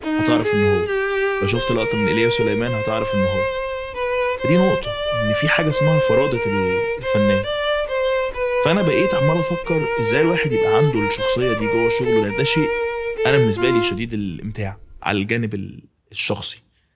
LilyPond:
\new Staff \with { instrumentName = "violin" } { \time 4/4 \tempo 4 = 137 dis'4 gis'4 g'4. c''8 | ais'2 c''2~ | c''4 b'4 c''4 d''4~ | d''4 c''4. ais'4. |
c''4 d''4 c''4 b'4 | c''2 ais'2 | a'4 ais'8 c''8 d''8 ais'4 a'8 | ais'2 a'4 f'4 | }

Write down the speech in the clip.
هتعرف إن هو. لو شفت لقطة من ايليا سليمان هتعرف إن هو. فدي نقطة إن في حاجة اسمها فراده ال- الفنان. فأنا بقيت عمال أفكر إزاي الواحد يبقى عنده الشخصية دي جوه شغله لأن ده شيء أنا بالنسبة لي شديد الإمتاع على الجانب ال- الشخصي.